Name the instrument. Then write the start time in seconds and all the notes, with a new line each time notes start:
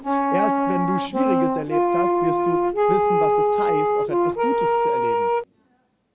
saxophone
0.00 C#4
1.10 C4
1.66 F4
2.72 G#4
4.07 F4
4.35 A#4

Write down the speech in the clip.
Erst wenn du Schwieriges erlebt hast, wirst du wissen, was es heißt, auch etwas Gutes zu erleben.